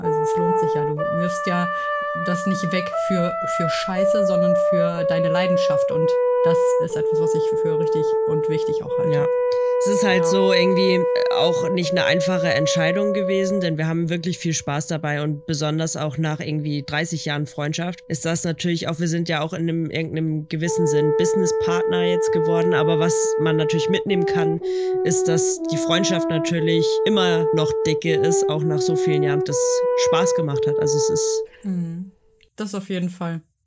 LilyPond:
\new Staff \with { instrumentName = "horn" } { \time 4/4 \tempo 4 = 61 a'4 d''2 e''4 | d''4 cis''4 b'4 a'4~ | a'4 b'2. | cis''2 b'2~ |
b'1~ | b'4 a'2.~ | a'8 g'8 fis'4 e'4 a'4~ | a'8 g'8 fis'4 b'4 a'4 | }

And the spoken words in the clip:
Also es lohnt sich ja. Du wirfst ja das nicht weg für, für Scheiße, sondern für deine Leidenschaft. Und das ist etwas, was ich für richtig und wichtig auch halte. Ja. Es ist halt Ja. so irgendwie auch nicht eine einfache Entscheidung gewesen, denn wir haben wirklich viel Spaß dabei und besonders auch nach irgendwie 30 Jahren Freundschaft ist das natürlich auch, wir sind ja auch in einem irgendeinem gewissen Sinn Businesspartner jetzt geworden, aber was man natürlich mitnehmen kann, ist, dass die Freundschaft natürlich immer noch dicke ist, auch nach so vielen Jahren, das Spaß gemacht hat. Also es ist Mhm. Das auf jeden Fall.